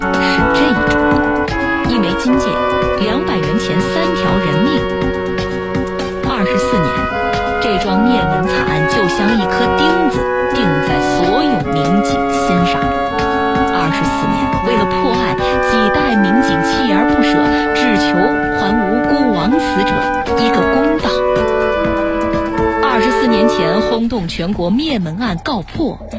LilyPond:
<<
  \new Staff \with { instrumentName = "flute" } { \time 4/4 \tempo 4 = 80 a'4 b'4 cis''4 d''4 | cis''1~ | cis''8 dis''4 f''4 fis''8. gis''8.~ | gis''8 fis''4 gis''4 fis''4 f''8~ |
f''4. fis''4 a''4.~ | a''8 g''2 fis''4.~ | fis''2 g''4 fis''8 e''8 | d''2 cis''4 d''4 | }
  \new Staff \with { instrumentName = "oboe" } { \time 4/4 fis'2 gis'8 ais'8 b'4 | ais'1~ | ais'8 b'2 ais'8. b'16 cis''8~ | cis''16 b'16 ais'4 b'2 cis''8~ |
cis''1~ | cis''8 d''4 a'2~ a'8~ | a'2 b'4 cis''4 | b'2 a'2 | }
  \new Staff \with { instrumentName = "clarinet" } { \time 4/4 cis'4 d'4 e'4 fis'4~ | fis'1~ | fis'4. gis'4 cis'8 fis'4 | f'8 fis'2. gis'8~ |
gis'4. cis'2 fis'8~ | fis'4. e'4 d'4.~ | d'2. cis'4 | fis'4 e'4. fis'16 g'16 fis'4 | }
  \new Staff \with { instrumentName = "bassoon" } { \time 4/4 fis8 e8 d4 cis4 b,4 | fis1~ | fis8 b4 gis4 fis4 cis8~ | cis8 fis4 b8 cis'8 d'4 cis'8~ |
cis'4. a4 gis4 fis8~ | fis8 b4 cis'4 d'4 d8~ | d4 d'4 b4 ais4 | b8 a8 gis4 a4 d4 | }
>>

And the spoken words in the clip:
是这一种。一枚金戒，两百元钱，三条人命。二十四年，这桩灭门惨案就像一颗钉子钉在所有民警心上。二十四年，为了破案，几代民警锲而不舍，只求还无辜枉死者一个公道。二十四年前轰动全国灭门案告破，